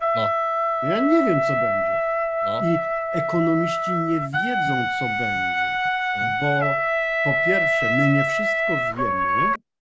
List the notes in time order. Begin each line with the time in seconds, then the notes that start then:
0.00 E5
4.33 F#5
6.61 E5
8.97 C#5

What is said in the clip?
No. no ja nie wiem, co będzie. No. I ekonomiści nie wiedzą, co będzie, no. bo po pierwsze, my nie wszystko wiemy,